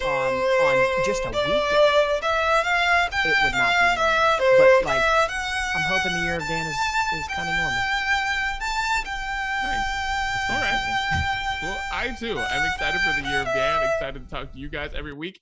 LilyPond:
\new Staff \with { instrumentName = "violin" } { \time 4/4 \tempo 4 = 136 c''2. d''4~ | d''4 e''4 f''4 g''4 | f''4 e''4 c''4 e''4 | fis''2~ fis''8 a''4.~ |
a''8 g''2. a''8~ | a''8 g''2.~ g''8~ | g''1 | fis''4 g''4 fis''8 e''4. | }